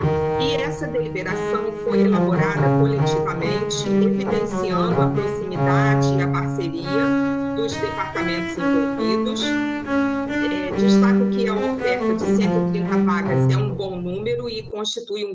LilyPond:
\new Staff \with { instrumentName = "double bass" } { \time 4/4 \tempo 4 = 140 dis2. gis4~ | gis8 g8 f8 dis8 cis4 dis4 | gis4 g4 gis8 fis8 f8 cis8 | gis4 cis2. |
cis'2 dis'4 e'4 | cis'4 a4 d'4 cis'4 | d'4 g2 c'8 b8 | a8 g8 f4 g4 c4 | }